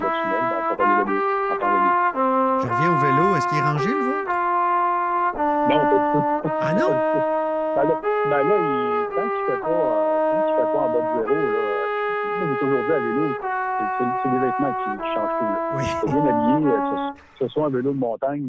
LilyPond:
\new Staff \with { instrumentName = "trombone" } { \time 4/4 \tempo 4 = 112 e'4. f'8 g'4 f'4 | c'4 f'2 g'4 | f'2 d'2 | dis'2. gis'4~ |
gis'4 g'4 dis'2~ | dis'4 gis'2.~ | gis'4 fis'2. | e'2 d'4 cis'4 | }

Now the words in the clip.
le tunnel, donc on pourra l'évaluer en temps de lieu. Je reviens au vélo. Est-ce qu'il est rangé, le vôtre? Non, pas du tout. Ah non? ben là, ben là il, tant qu'il ne fait pas euh, tant qu'il fait pas en bas de zéro, là, moi j'ai toujours dit à vélo, c'est les vêtements qui, changent tout. Oui. C'est bien habillé, que ce, soit un vélo de montagne